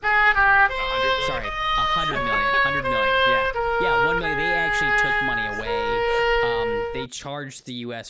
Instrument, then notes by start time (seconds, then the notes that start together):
oboe
0.02 G#4
0.35 G4
0.69 C5
1.43 D#5
2.14 C#5
2.83 C5
3.54 A#4
4.22 G#4
5.65 A#4